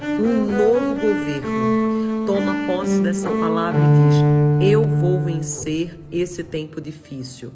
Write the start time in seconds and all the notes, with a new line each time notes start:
0.00 D4
0.25 C4
0.51 B3
0.74 C#4
0.96 D4
1.43 A3
2.36 D4
2.79 G3
3.28 A3
3.72 D3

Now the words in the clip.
um novo governo. Toma posse dessa palavra e diz: Eu vou vencer esse tempo difícil.